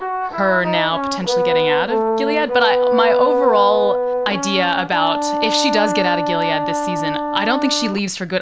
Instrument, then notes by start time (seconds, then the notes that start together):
trombone
0.00 F#4
0.32 E4
0.63 D#4
0.91 C#4
1.26 B3
1.86 A3
2.47 B3
4.32 C#4
4.90 D4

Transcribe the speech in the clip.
her now potentially getting out of Gilead. But I my overall idea about if she does get out of Gilead this season, I don't think she leaves for good.